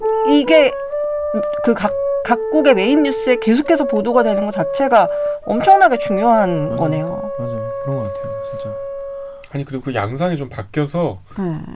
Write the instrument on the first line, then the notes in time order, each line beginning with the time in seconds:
horn
0.00 A4
0.42 B4
0.67 C#5
0.90 D5
1.82 C#5
2.24 A4
3.61 C#5
4.09 D5
4.49 C#5
4.96 D5
5.42 D#5
5.89 D5
6.31 C#5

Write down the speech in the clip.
이게 그각 각국의 메인 뉴스에 계속해서 보도가 되는 것 자체가 엄청나게 중요한 맞아요. 거네요. 맞아요. 그런 것 같아요. 진짜. 아니 그리고 그 양상이 좀 바뀌어서 음.